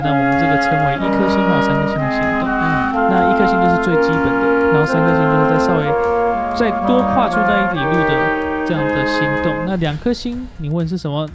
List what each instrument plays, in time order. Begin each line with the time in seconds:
0.00 clarinet C#4, bassoon C#4, oboe G#4, flute F5
0.97 bassoon G3, oboe A#4, flute D#5
1.95 bassoon G#3, clarinet C4, oboe G#4
2.45 oboe F#4
2.91 bassoon A3, oboe F4, flute F5
3.89 bassoon A#3, clarinet C#4, flute A#4
4.85 bassoon A3, clarinet C4, flute C5
5.81 clarinet A#3, bassoon A#3, flute C#5
6.33 bassoon G#3
6.80 bassoon G3, oboe D#4
7.28 bassoon F3, oboe F4
7.74 bassoon D#3, clarinet D#4, oboe G4
8.71 bassoon G#3, oboe G#4, flute C5